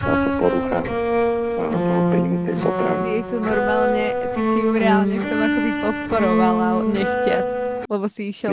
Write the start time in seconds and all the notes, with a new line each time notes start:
0.01 C#4
0.42 C4
0.86 A#3
1.72 F3
2.60 F#3
3.49 B3
4.36 A3
4.77 G3
5.22 D4
6.10 A3
6.97 B3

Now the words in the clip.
táto porucha toho príjmu tej potravy. Ty si jej to normálne, ty si ju reálne v tom akoby podporovala nechtiac, lebo si išiel...